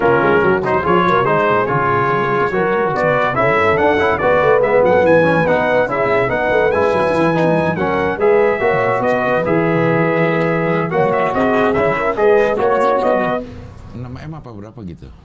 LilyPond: <<
  \new Staff \with { instrumentName = "trumpet" } { \time 4/4 \tempo 4 = 143 ais'4. c''8 cis''4 c''4 | cis''2. d''4 | e''4 fis''4 d''4 e''8 fis''8 | gis''4 fis''4 e''4 fis''4 |
gis''2~ gis''8 fis''4 e''8~ | e''4. dis''4 e''4.~ | e''2 fis''8 e''8 dis''4 | e''4 dis''4 cis''4 dis''4 | }
  \new Staff \with { instrumentName = "horn" } { \time 4/4 f'4 fis'4 gis'8 ais'8 gis'4~ | gis'2 ais'4 b'4 | a'2 b'4. a'8 | b'2 gis'4 b'4~ |
b'2~ b'8 ais'4 b'8~ | b'8 cis''4 b'2~ b'8~ | b'2 cis''4 gis'4~ | gis'8 ais'8 b'4 cis''4. b'8 | }
  \new Staff \with { instrumentName = "trombone" } { \time 4/4 cis'4. dis'8 f'4 dis'4 | f'2 fis'2 | e'4 d'8 e'8 fis'4 b4~ | b8 cis'8 dis'4 e'4 dis'4 |
e'4. dis'4 cis'4 gis'8~ | gis'8 fis'2 gis'4.~ | gis'2 fis'2 | e'4 gis'4 fis'2 | }
  \new Staff \with { instrumentName = "tuba" } { \time 4/4 ais8 gis8 fis4 f8 fis8 gis4 | cis2 fis4 b4 | cis'4 d'8 cis'8 b8 a8 gis8 fis8 | e4 b4 cis'4 b8 a8 |
gis8 fis8 e4. fis4 gis8~ | gis8 ais4 b4 e4.~ | e2 ais4 c'4 | cis'4 gis4 ais4 b4 | }
>>